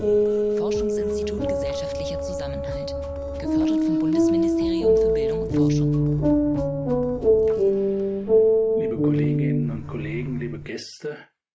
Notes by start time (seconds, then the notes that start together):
0.00 G#3
1.38 C#4
3.44 D#4
4.12 E4
4.81 A3
5.50 D3
6.22 D4
6.54 C#4
6.86 B3
7.23 A3
7.57 G3
8.27 A3
8.96 D3